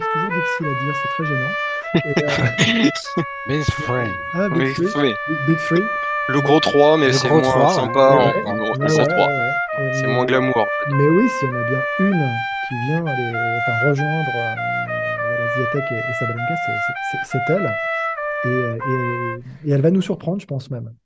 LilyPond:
\new Staff \with { instrumentName = "trumpet" } { \time 4/4 \tempo 4 = 99 a'8 b'8 cis''4 d''4 e''4~ | e''4 cis''2. | d''1~ | d''4 c''4 d''8 dis''8 f''4 |
dis''4 d''4 c''4 d''4 | g''4 gis''8 g''8 f''4 g''4 | f''8 dis''8 d''4 e''4 f''4 | g''8 f''8 e''4 d''4 c''4 | }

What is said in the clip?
C'est toujours difficile à dire, c'est très gênant. big Three. Ah, big, three. big, three. Le gros 3, mais c'est moins sympa en, gros, le 3. c'est moins glamour. Mais oui, s'il y en a bien une qui vient aller, enfin, rejoindre voilà, Ziatek et, et Sabalenka, c'est elle. Et, et, elle va nous surprendre, je pense même.